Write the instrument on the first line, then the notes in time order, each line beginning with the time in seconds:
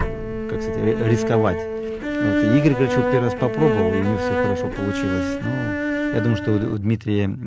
cello
0.00 A3
2.02 D4
2.71 B3
3.37 A3
4.04 B3
4.76 C#4
5.41 D4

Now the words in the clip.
как сказать, рисковать. Вот. И Игорь Грачев первый раз попробовал, и у него все хорошо получилось. Ну, я думаю, что у Дмитрия